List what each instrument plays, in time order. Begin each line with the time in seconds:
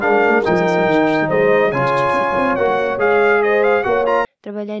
0.00 tuba G#3, trombone D4, horn A#4, trumpet F5
0.44 tuba F3, trombone D#4, trumpet G5
0.85 tuba D#3
1.27 tuba G#3, horn C5, trumpet D#5
1.70 tuba C#3, trombone F4, horn C#5, trumpet G#5
2.13 tuba C#4
2.35 tuba C4
2.55 tuba A#3, trombone F#4, trumpet F#5
2.97 tuba G#3, trombone G#4, trumpet F5
3.42 horn C5, trumpet D#5
3.63 trumpet F5
3.83 tuba A#3, trombone F#4, horn C#5, trumpet F#5
4.05 trombone F4, trumpet A#5